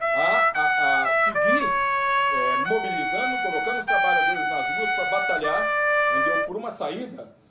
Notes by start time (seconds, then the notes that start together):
0.00 E5
0.54 F#5
1.05 E5
1.34 D5
1.60 C#5
2.65 F#5
3.87 G5
4.35 F#5
5.43 D5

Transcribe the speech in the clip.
a, a, a seguir é, mobilizando, colocando os trabalhadores nas ruas para batalhar entendeu? por uma saída